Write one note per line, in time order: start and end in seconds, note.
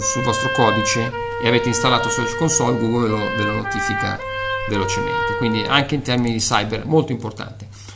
0.00 1.11 C5
1.11 3.06 A#4
3.08 3.63 C5
3.63 4.18 G4
4.18 4.73 C5
4.73 5.84 A#4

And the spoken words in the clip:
sul vostro codice e avete installato Search Console, Google ve lo, ve lo notifica velocemente. Quindi anche in termini di cyber molto importante.